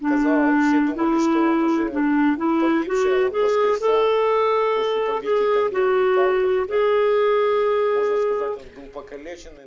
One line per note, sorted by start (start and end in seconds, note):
0.00 0.94 D4
0.94 1.90 E4
1.91 2.37 D4
2.37 2.84 E4
2.85 3.30 F#4
3.30 3.78 G#4
3.79 5.22 A4
5.23 5.70 G#4
5.71 6.66 F#4
6.68 8.58 G#4